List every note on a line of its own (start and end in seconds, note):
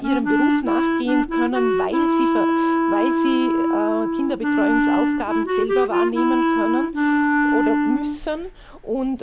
0.00 0.21 C#4
0.22 0.62 D4
0.62 1.04 E4
1.04 1.25 D4
1.28 1.49 E4
1.51 1.88 F#4
1.88 4.40 E4
4.40 5.24 D4
5.27 5.45 E4
5.45 5.66 F#4
5.66 5.87 G4
5.89 6.10 F4
6.12 6.92 E4
6.92 8.18 D4